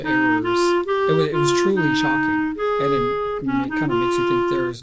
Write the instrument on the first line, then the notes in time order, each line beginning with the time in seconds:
clarinet
0.03 D#4
0.42 F4
0.85 G4
1.30 F4
1.73 D#4
2.55 G#4
3.44 C#4
3.67 D#4
3.87 F4